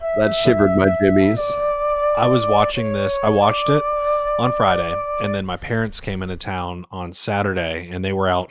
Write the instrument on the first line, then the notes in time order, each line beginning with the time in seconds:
flute
0.00 E5
1.36 D5
2.73 C#5
3.40 D5